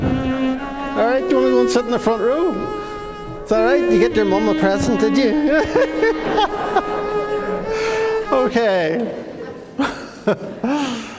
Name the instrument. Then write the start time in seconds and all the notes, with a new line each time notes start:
viola
0.00 C4
0.58 C#4
1.18 F#4
1.76 G#4
3.55 F4
4.11 D#4
4.71 C#4
5.30 D#4
6.47 G#4
7.65 A4
8.25 G#4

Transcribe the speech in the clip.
All right, do you want to go and sit in the front row? That all right? You get your mum a present, did you? okay.